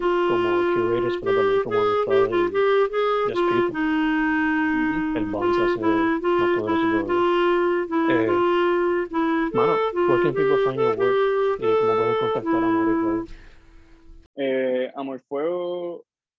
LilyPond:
\new Staff \with { instrumentName = "clarinet" } { \time 4/4 \tempo 4 = 145 f'2. g'4 | gis'4 g'8 f'8 g'4 gis'4 | f'4 dis'2.~ | dis'4 f'4 e'4 f'4 |
e'4 f'2 e'4 | f'2 e'4 a'4 | f'4 g'4 a'8 g'4. | a'2 e'2 | }